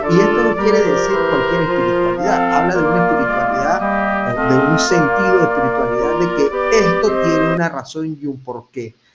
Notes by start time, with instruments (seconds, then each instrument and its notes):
0.00 bassoon D3, clarinet F4, oboe A4, flute D5
0.56 bassoon G3, clarinet G4, oboe A#4
0.82 bassoon F3
1.08 bassoon E3, flute C5
1.65 bassoon F3, clarinet F4
2.16 clarinet C4, oboe A4, flute F5
2.71 bassoon A#3, clarinet A#3, oboe F4, flute D5
3.27 bassoon G#3
3.79 bassoon G3, oboe G4, flute D#5
4.34 bassoon A3, clarinet C4, oboe F4
4.87 clarinet A#3, bassoon A#3, flute D5
5.97 clarinet F4, oboe A#4
6.49 bassoon B3, clarinet G4, oboe D5
7.04 bassoon C4, oboe C5, flute D#5